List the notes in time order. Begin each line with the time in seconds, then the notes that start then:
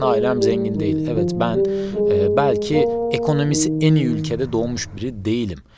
0.00 G#3
0.37 G3
0.74 D#3
1.14 F3
1.53 G3
1.93 G#3
2.72 A#3
3.48 D#3